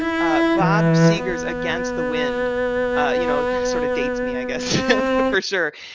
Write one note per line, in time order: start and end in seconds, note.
0.00 0.59 E4
0.59 1.17 E3
1.17 4.73 B3
4.73 5.33 C4